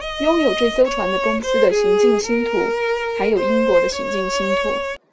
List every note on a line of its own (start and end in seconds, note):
0.00 0.83 D#5
0.85 1.40 C#5
1.42 1.69 C5
1.69 2.23 G#4
2.23 3.34 A#4
3.36 3.91 C5
3.91 4.96 C#5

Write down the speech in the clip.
拥有这艘船的公司的行进星图，还有英国的行进星图，